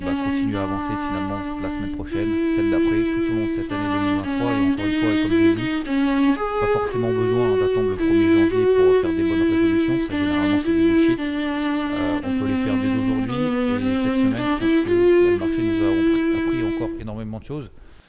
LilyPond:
\new Staff \with { instrumentName = "viola" } { \time 4/4 \tempo 4 = 113 cis'4 d'2. | e'2. d'4 | cis'4 dis'4 e'8 dis'8 cis'4 | gis'4 fis'2 e'4 |
fis'4 e'2 d'4 | e'4 d'2 c'4~ | c'4 b4 c'4 d'8 e'8 | f'4 e'2. | }